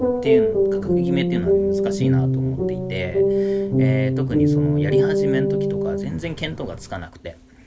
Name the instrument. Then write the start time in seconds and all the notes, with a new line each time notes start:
tuba
0.00 B3
0.24 A3
0.53 G3
0.87 F3
1.44 G3
1.99 C3
2.58 F#3
3.13 G3
3.71 C3
4.30 D3
4.89 G3